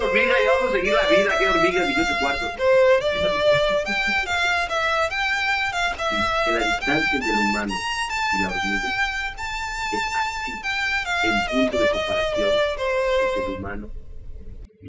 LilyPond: \new Staff \with { instrumentName = "violin" } { \time 4/4 \tempo 4 = 141 c''2 d''4 e''4 | f''2 c''4 d''4~ | d''4 g''4 f''4 e''4 | g''4. f''8 e''4. f''8 |
g''4 a''4 ais''4 a''4 | g''2 a''2~ | a''4 g''4 f''4 dis''8 d''8 | dis''4 d''4 c''2 | }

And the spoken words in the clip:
hormiga y vamos a seguir la vida. ¿Qué hormigas? 18 cuartos. Sí, en la distancia entre el humano y la hormiga es así, en punto de comparación entre el humano y